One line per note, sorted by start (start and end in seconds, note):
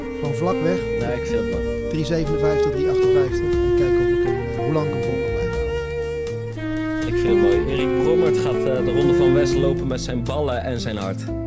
0.00 2.18 A#4
2.23 2.73 G#4
2.73 3.28 F#4
3.29 4.37 F4
4.37 6.56 A#4
6.56 7.10 D#4
7.10 7.65 F4
7.69 8.77 F#4
8.77 9.86 F4